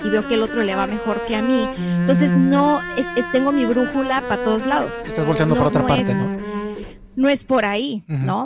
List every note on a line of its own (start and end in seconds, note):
0.00 0.22 D4
0.22 0.44 C#4
0.47 0.69 D4
0.69 0.89 C4
0.89 1.31 A#3
1.31 1.75 C4
1.76 2.63 F3
2.64 3.50 F4
3.50 3.72 E4
3.74 3.94 D4
3.94 4.16 C4
4.18 4.59 B3
4.59 4.81 C4
4.83 5.05 A#3
5.07 5.49 A3
5.49 5.67 A#3
5.67 5.89 G#3
5.95 6.38 G3
6.38 6.82 G#3